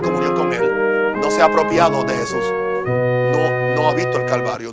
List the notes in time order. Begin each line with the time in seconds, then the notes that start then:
0.00 F3 C4 F4 G#4
0.56 G3 A#3 D#4 A#4
1.13 G#3 C5
1.70 C#3 E4 C#5
2.26 F#3 A#3 F#4
2.84 B2 B3 D#5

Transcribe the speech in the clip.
comunión con él, no se ha apropiado de Jesús, no, no ha visto el Calvario,